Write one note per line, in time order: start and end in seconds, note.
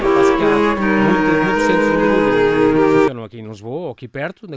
0.00 0.38 A#3
0.00 0.77 E4
0.00 0.38 G4
0.00 1.56 C#5
0.38 0.76 G#3
0.38 0.77 G#4
0.76 1.15 G3
0.76 3.08 D#4
0.76 1.97 A#4
1.18 1.54 D#3
1.54 2.32 G#3
1.54 2.33 B4
1.97 2.75 G#4
2.32 3.08 D#3
2.32 3.08 A#4
2.75 3.08 G4